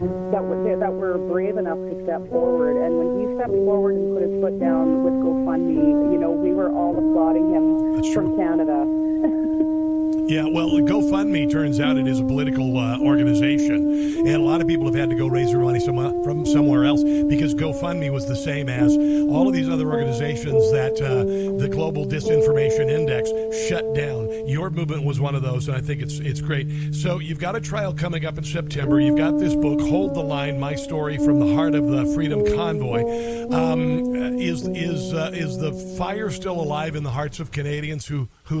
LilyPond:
\new Staff \with { instrumentName = "tuba" } { \time 4/4 \tempo 4 = 52 fis2 b4 g4 | c'4 d'4 dis'2~ | dis'4~ dis'16 d'4 c'4 d'8.~ | d'16 e'4 f'4 d'4 cis'8.~ |
cis'16 d'8 c'8 ais8 a8 g4 a8.~ | a4~ a16 d2~ d8.~ | d4 d'4 cis'4 d'4 | gis8 ais8 b4 fis2 | }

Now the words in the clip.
that were that were brave enough to step forward. And when he stepped forward and put his foot down with GoFundMe, you know, we were all applauding him from. Canada. Yeah, well, GoFundMe turns out it is a political uh, organization, and a lot of people have had to go raise their money some, from somewhere else because GoFundMe was the same as all of these other organizations that uh, the Global Disinformation Index shut down. Your movement was one of those, and I think it's it's great. So you've got a trial coming up in September. You've got this book, Hold the Line: My Story from the Heart of the Freedom Convoy. Um, is is uh, is the fire still alive in the hearts of Canadians who who